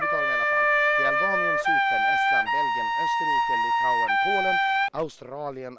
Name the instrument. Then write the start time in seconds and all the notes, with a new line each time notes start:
trumpet
0.00 D5
1.64 G5
2.45 A#5
4.08 G5